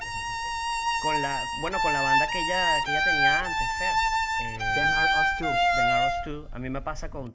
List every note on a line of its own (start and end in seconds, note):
0.00 1.70 A#5
1.72 2.28 A5
2.28 2.85 A#5
2.85 3.42 G5
3.44 4.57 A5
4.59 5.42 G5
5.42 6.27 F5